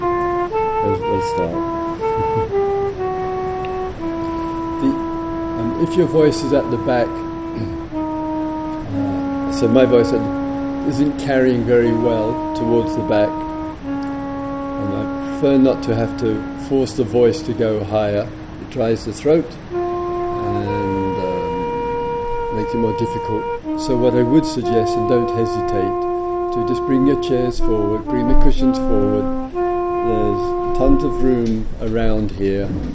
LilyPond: \new Staff \with { instrumentName = "saxophone" } { \time 4/4 \tempo 4 = 61 f'8 a'8 ais'8 e'8 a'8 g'8 fis'4 | e'1 | dis'4 cis'2. | dis'2 cis'2~ |
cis'4 dis'2. | f'4 ais'2. | dis'4 f'2. | e'8 d'8 c'4 f'2 | }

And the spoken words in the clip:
we'll, we'll start. the, um, if your voice is at the back, uh, so my voice the, isn't carrying very well towards the back, and I prefer not to have to force the voice to go higher. It dries the throat and um, makes it more difficult. So, what I would suggest, and don't hesitate, to just bring your chairs forward, bring the cushions forward. There's tons of room around here,